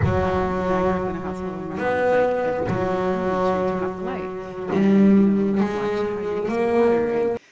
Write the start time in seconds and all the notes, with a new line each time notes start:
0.04 F#3
1.77 B3
2.68 F#3
4.72 G3
5.60 G#3
6.48 A#3